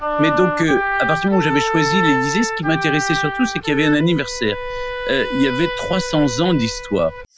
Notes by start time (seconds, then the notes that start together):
0.00 D4
0.66 G4
1.30 A4
2.62 G4
3.63 A4
3.98 B4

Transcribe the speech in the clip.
mais donc, euh, à partir du moment où j'avais choisi l'Élysée, ce qui m'intéressait surtout, c'est qu'il y avait un anniversaire. Euh, il y avait 300 ans d'histoire.